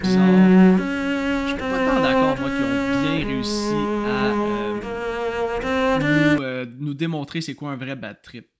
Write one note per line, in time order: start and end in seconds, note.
0.02 0.77 F#3
0.77 1.57 C#4
1.59 2.37 C4
2.37 3.17 C#4
3.22 4.81 G#3
4.81 5.61 A#3
5.62 6.01 C4
6.01 6.38 D4